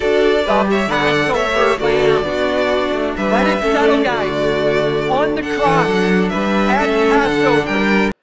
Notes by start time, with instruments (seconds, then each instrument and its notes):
0.00 cello D4, viola F#4, violin A4 D5
0.44 cello G3, viola G4, violin B4
0.70 violin C#5 E5
0.87 cello D3, viola A4, violin D5 F#5
1.33 cello A3, violin C#5 E5
1.55 viola G4
1.78 cello D3, viola F#4, violin A4 D5
2.22 cello B3, viola D4, violin F#4
2.92 cello A3
3.17 cello G3, violin B4 E5
3.61 cello A3, viola C#4, violin A4
3.82 violin D5
4.06 cello D3, viola A3, violin F#4
5.41 viola D4, violin A4 F#5
5.64 cello E3
5.86 cello F#3
6.28 cello G3, violin B4 E5
6.77 cello A3, viola C#4, violin A4
7.20 cello D3, viola D4, violin F#5
7.65 cello G3, violin A#4 G5